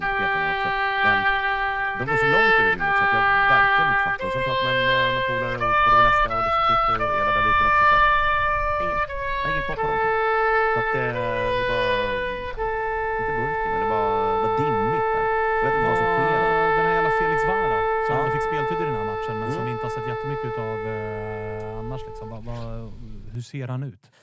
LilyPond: \new Staff \with { instrumentName = "oboe" } { \time 4/4 \tempo 4 = 86 g'2. a'4 | g'2 c''2 | d''4 e''4 d''2~ | d''4 cis''4 a'2 |
b'2 a'2~ | a'1~ | a'1~ | a'1 | }